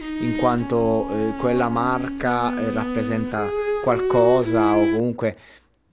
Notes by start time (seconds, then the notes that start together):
0.00 D#4
0.59 C#4
2.24 B3
3.33 G#4
3.87 F#4
4.44 E4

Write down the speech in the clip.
in quanto eh, quella marca eh, rappresenta qualcosa o comunque